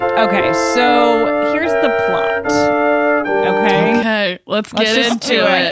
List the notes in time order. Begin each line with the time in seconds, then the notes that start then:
0.00 F4 A4 C5 F5
0.41 E4
0.80 D4 D5
1.62 C#4 A#4 E5 G5
2.43 D4 A4 D5 F5
3.24 G3 D4 A#4 G5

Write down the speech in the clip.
Okay, so here's the plot. Okay. Okay, let's Let's get into do Oh my it.